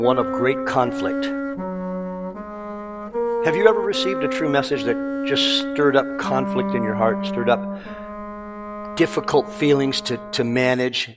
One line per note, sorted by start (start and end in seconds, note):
0.00 0.78 C4
0.79 1.56 C#4
1.56 2.33 F#3
2.33 3.11 G#3
3.11 3.89 A#3
3.90 4.68 C4
4.69 6.22 C#4
6.22 7.78 G3
7.84 10.72 G#3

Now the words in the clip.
one of great conflict. Have you ever received a true message that just stirred up conflict in your heart, stirred up difficult feelings to, to manage?